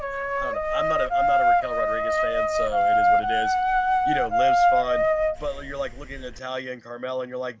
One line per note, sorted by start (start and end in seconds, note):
0.00 0.53 C#5
0.53 1.07 D#5
1.09 1.61 F5
1.61 2.68 D#5
2.71 3.20 F5
3.20 4.28 F#5
4.30 4.82 F5
4.82 5.36 D#5